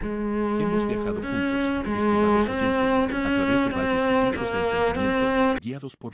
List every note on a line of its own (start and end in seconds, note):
0.02 1.22 G#3
1.22 1.84 C#4
1.85 2.47 G#3
2.47 3.09 C4
3.11 3.71 C#4
3.71 4.32 C4
4.35 4.95 A#3
4.95 5.57 C4